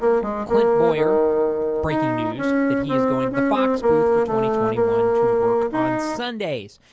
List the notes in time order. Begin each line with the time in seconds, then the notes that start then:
0.00 A#3
0.22 G#3
0.48 A#3
0.94 D#3
1.87 D#4
2.37 C#4
2.88 C4
3.31 C#4
3.54 C4
3.82 A#3
4.26 A3
4.75 A#3
5.71 D#4